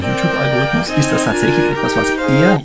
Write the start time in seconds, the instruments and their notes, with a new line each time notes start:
0.00 cello C4, viola A#4, violin D5 G5
0.43 cello A#3
0.86 cello C4, viola D#4, violin D#5 G#5
1.30 cello D4, viola F4, violin A#4
1.75 cello D#4, viola G4, violin G5
2.15 violin C5 F5
2.22 viola G#4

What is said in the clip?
YouTube-Algorithmus? Ist das tatsächlich etwas, was eher